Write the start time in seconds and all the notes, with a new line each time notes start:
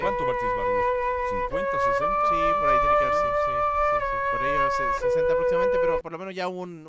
0.00 B4
1.50 C#5
2.00 D5
3.99 C#5
5.00 B4